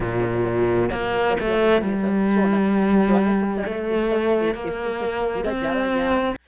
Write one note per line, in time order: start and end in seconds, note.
0.00 0.90 A#2
0.91 1.37 A#3
1.40 1.81 A3
1.81 3.63 G3
3.65 4.54 A3
4.54 5.44 A#3
5.44 6.35 C4